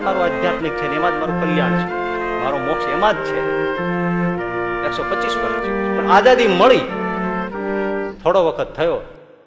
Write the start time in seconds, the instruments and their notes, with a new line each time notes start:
0.00 cello A3, horn C4, trumpet C5, oboe F5
0.30 oboe D#5
0.60 cello A#3, horn F4, trumpet A#4, oboe D5
1.25 cello F3, trumpet A4, oboe C5
1.87 cello A3, trumpet C5, oboe F5
2.20 oboe D#5
2.51 cello A#3, trumpet A#4, oboe D5
3.11 cello D#3, horn G4, oboe C5
3.76 cello F3, horn F4, trumpet A4
4.36 cello A#2, trumpet A#4, oboe D5
5.00 cello A#3, horn A#3, trumpet F4
5.31 cello A3
5.62 cello G3, trumpet G4
6.25 cello C4, horn C4, oboe D#5
6.87 cello F#3, horn A3, trumpet A4, oboe D5
7.21 oboe C5
7.48 cello G3, horn D4, trumpet G4, oboe A#4